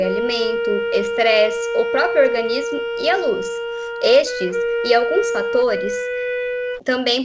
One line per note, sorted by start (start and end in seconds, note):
0.00 4.24 A#4
4.24 4.51 B4
4.51 5.64 A#4
5.66 6.79 B4